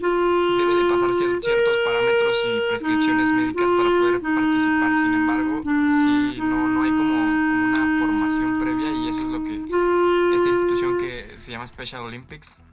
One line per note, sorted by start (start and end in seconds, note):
0.00 1.41 F4
1.42 2.80 A#4
2.80 3.51 D#4
3.54 4.20 F4
4.20 5.61 D#4
5.62 6.33 D4
6.36 9.69 D#4
9.69 11.10 F4